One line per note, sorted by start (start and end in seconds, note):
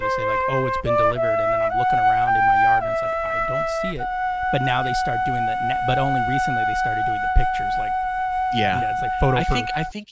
0.00 0.83 C5
0.85 1.13 D5
1.15 1.69 E5
1.69 2.26 F#5
2.26 2.80 G5
2.80 3.93 E5
3.97 9.91 F#5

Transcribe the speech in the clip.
they say, like, oh, it's been delivered. And then I'm looking around in my yard and it's like, I don't see it. But now they start doing the net, but only recently they started doing the pictures. Like, Yeah. yeah, it's like photo I think I think